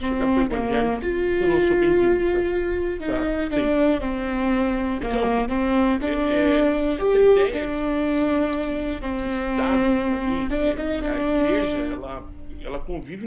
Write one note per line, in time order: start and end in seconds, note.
0.00 0.50 C4
0.51 1.01 A#3
1.01 3.00 F4
3.00 3.50 D#4
3.50 4.00 D4
4.00 5.00 C4
5.02 5.48 A#3
5.48 5.98 C4
6.00 6.98 D4
6.98 7.48 G4
7.52 9.01 D4
9.01 10.50 C4
10.50 10.75 D4
10.77 11.01 D#4
11.01 12.01 D4